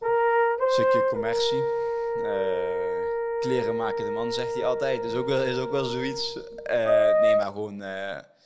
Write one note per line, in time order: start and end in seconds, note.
0.01 0.59 A#4
0.59 1.15 C5
1.15 6.83 A#4
6.84 7.43 D#5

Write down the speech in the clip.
Een stukje commercie. Uh, kleren maken de man, zegt hij altijd. Is ook wel, is ook wel zoiets. Uh, nee, maar gewoon uh,